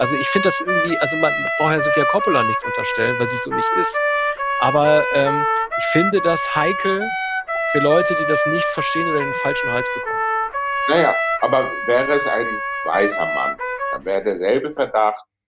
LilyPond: \new Staff \with { instrumentName = "trumpet" } { \time 4/4 \tempo 4 = 137 cis''4. d''8 e''2 | d''4 cis''4 b'2 | a'4 d''4 cis''4 b'4 | a'4 e''4 cis''2 |
fis''4 e''4 d''2 | cis''4 b'2 a'4 | cis''4 e''4 cis''2~ | cis''4. d''8 e''4 b'8 cis''8 | }